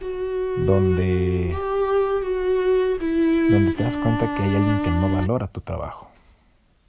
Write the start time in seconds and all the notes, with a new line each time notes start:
0.01 F#4
1.51 G4
2.22 F#4
3.00 E4
3.77 D4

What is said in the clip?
donde, donde te das cuenta que hay alguien que no valora tu trabajo,